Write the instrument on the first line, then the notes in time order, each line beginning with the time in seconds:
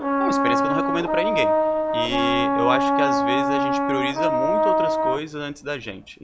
trombone
0.00 C#4
1.06 D#4
2.08 C#4
4.14 D#4